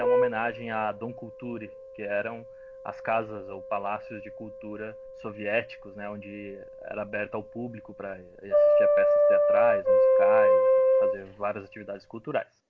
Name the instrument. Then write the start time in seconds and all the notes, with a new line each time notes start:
horn
0.00 B4
0.31 C5
8.50 D5
9.84 C5